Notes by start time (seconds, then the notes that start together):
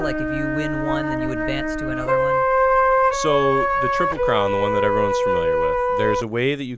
0.00 D#4
2.06 C5
3.10 C#5
4.16 B4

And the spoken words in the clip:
Like if you win one, then you advance to another one? So the Triple Crown, the one that everyone's familiar with, there's a way that you